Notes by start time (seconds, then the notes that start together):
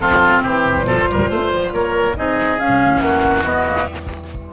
0.00 F3 C4 F4 A4
0.42 E3 G4 C5
0.84 F3 F4 A4
1.10 G3 A#4
1.29 A3 C5
1.52 F3
1.72 A#3 A#4 C#5
2.16 C4 D#4 G#4 D#5
2.59 C#4 F5
3.00 A#3 F#4 F#5
3.43 B3 D#5
3.66 A#3